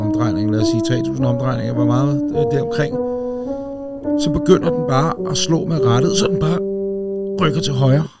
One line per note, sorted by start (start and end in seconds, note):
0.00 0.57 D#4
0.59 1.16 E4
1.19 1.74 C#4
1.74 2.31 D4
2.33 2.90 A#3
2.91 3.45 B3
3.45 4.02 C#4
4.04 4.61 D4
4.62 5.17 B3
5.17 5.74 F#3
5.76 8.04 G3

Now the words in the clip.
omdrejninger, lad os sige 3000 omdrejninger, hvor meget øh, det der omkring, så begynder den bare at slå med rettet, så den bare rykker til højre.